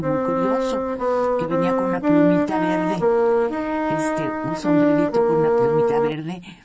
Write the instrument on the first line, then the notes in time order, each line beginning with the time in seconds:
bassoon
0.02 C4
0.98 B3
1.49 C4
2.02 D4
2.48 D#4
3.00 A#3
3.49 D#4
4.62 D4
5.11 A#3